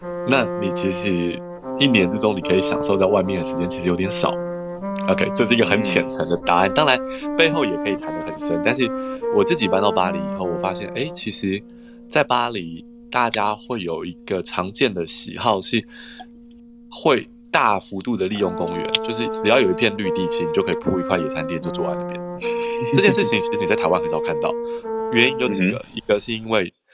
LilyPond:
\new Staff \with { instrumentName = "bassoon" } { \time 4/4 \tempo 4 = 75 f2 c4 d4 | c4 f4 g4 c4 | c'4 d'4 dis'8 d'8 c'8 ais8 | a8 g8 f4 ais2~ |
ais1~ | ais2. a4~ | a4 ais4 c'4 f4 | ais2. a4 | }